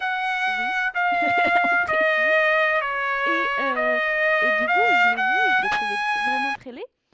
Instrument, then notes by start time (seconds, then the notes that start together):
trumpet
0.00 F#5
0.94 F5
1.87 D#5
2.81 C#5
3.75 D#5
4.67 F5
5.16 F#5
5.62 G#5